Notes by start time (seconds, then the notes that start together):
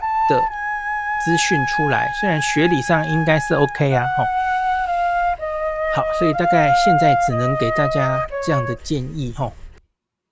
0.00 A5
0.49 G#5
3.89 F#5
4.87 F5
5.38 D#5
6.33 F5
7.29 D#5
8.29 C#5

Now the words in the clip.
的资讯出来。虽然学理上应该是 OK 啊，吼。好，所以大概现在只能给大家这样的建议，吼。